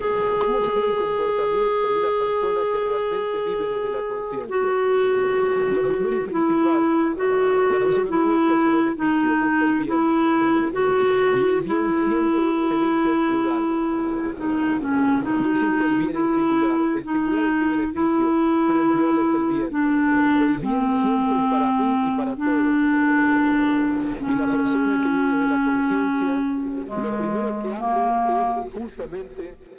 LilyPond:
\new Staff \with { instrumentName = "clarinet" } { \time 4/4 \tempo 4 = 67 gis'1~ | gis'4 fis'2 e'4 | fis'4 e'4 dis'4 e'4 | fis'4 e'2. |
dis'8 cis'8 dis'4 e'4 dis'4 | e'2 d'4 c'4~ | c'4 d'2 cis'4~ | cis'2 gis4 ais4 | }